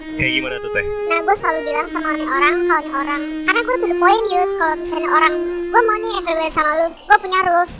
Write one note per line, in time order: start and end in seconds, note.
0.00 0.46 D#4
0.46 1.39 G#4
1.40 1.85 A#4
1.85 2.32 D#4
2.32 2.78 F4
2.78 3.71 D#4
3.72 4.19 F4
4.19 4.63 G4
4.63 6.49 F4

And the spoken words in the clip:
Kayak gimana tuh teh? Nah gue selalu bilang sama nih orang kalau nih orang karena gue tuh the point youth kalau misalnya orang gue mau nih FWB sama lu gue punya rules.